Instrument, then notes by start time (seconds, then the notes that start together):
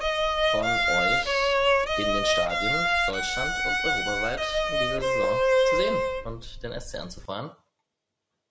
violin
0.00 D#5
0.62 F5
1.25 C#5
1.86 D#5
2.49 F5
3.12 F#5
4.37 D#5
5.00 C5